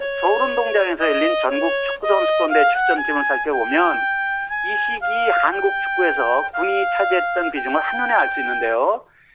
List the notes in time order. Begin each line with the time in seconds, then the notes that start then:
0.00 C#5
0.98 D#5
1.48 C#5
2.01 D#5
2.49 F5
2.73 F#5
2.96 G#5
3.51 G5
4.48 G#5
5.00 F5
5.50 G5
6.52 F5
7.54 G5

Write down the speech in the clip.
서울운동장에서 열린 전국 축구선수권대 출전팀을 살펴보면 이 시기 한국 축구에서 군이 차지했던 비중을 한눈에 알수 있는데요.